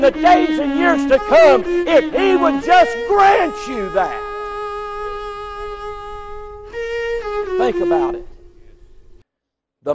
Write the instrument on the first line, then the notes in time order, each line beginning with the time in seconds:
viola
0.00 E4
0.14 D#4
0.61 C#4
1.16 G#4
1.37 F#4
1.65 F4
1.87 D#4
2.13 C#4
2.62 A#4
3.11 G#4
6.73 A#4
7.21 G#4
7.46 F#4
7.72 F4